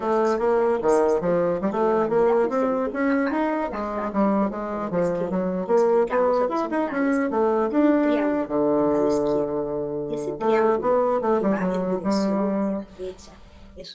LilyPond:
\new Staff \with { instrumentName = "bassoon" } { \time 4/4 \tempo 4 = 150 a4 ais4 dis4 f4 | g16 a4 ais4 c'4 cis'8.~ | cis'16 dis'4 gis4 g4 gis8.~ | gis16 f4 fis4 ais4 b8.~ |
b16 e'8 dis'8 cis'4 a4 d'8.~ | d'4~ d'16 d2~ d8.~ | d2 a4 b4 | a8 g8 fis4 g2 | }